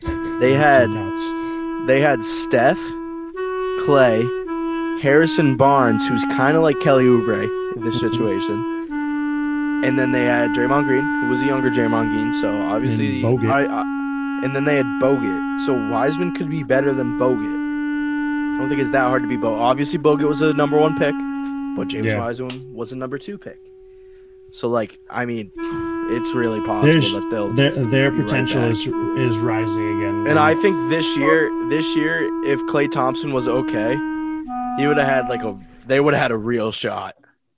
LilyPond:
\new Staff \with { instrumentName = "clarinet" } { \time 4/4 \tempo 4 = 54 e'2. fis'4 | e'8 dis'8 cis'4 fis'4 e'4 | d'1 | cis'2. d'4~ |
d'2 cis'2 | fis'2. e'4~ | e'4 dis'4 e'2~ | e'2 dis'4 b4 | }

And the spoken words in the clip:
they had nuts. they had Steph, Klay, Harrison Barnes, who's kind of like Kelly Oubre in this situation. And then they had Draymond Green, who was a younger Draymond Green. So obviously, Bogut. I, I, and then they had Bogut. So Wiseman could be better than Bogut. I don't think it's that hard to be Bogut. Obviously, Bogut was a number one pick, but James Yeah. Wiseman was a number two pick. So like, I mean, it's really possible There's that they'll their their right potential back. is is rising again. And I think this year, this year, if Klay Thompson was okay, he would have had like a. They would have had a real shot.